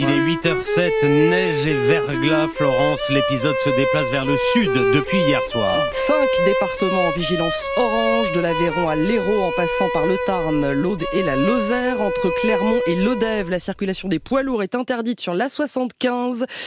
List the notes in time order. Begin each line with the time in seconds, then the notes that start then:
0.00 E4
0.43 F#4
0.65 G#4
0.83 A4
1.67 G#4
2.12 E4
2.55 C5
2.97 D5
3.39 C5
4.23 B4
4.64 G4
5.06 C5
5.50 D5
5.92 C5
6.76 C#5
7.19 D#5
7.60 C#5
8.48 B4
8.68 A#4
8.86 B4
10.99 C#5
11.82 B4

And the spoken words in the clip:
Il est 8h07, neige et verglas, Florence. L'épisode se déplace vers le sud depuis hier soir. Cinq départements en vigilance orange, de l'Aveyron à l'Hérault en passant par le Tarn, l'Aude et la Lozère. Entre Clermont et l'Odève, la circulation des poids lourds est interdite sur l'A75